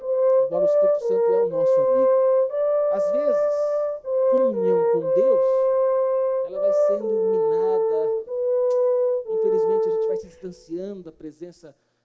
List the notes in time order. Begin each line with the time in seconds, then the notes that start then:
0.00 C5
0.51 D5
1.00 A#4
1.50 C5
2.50 D5
4.03 C5
4.53 A#4
5.01 C5
6.54 D5
7.00 A4
8.27 B4
9.25 A4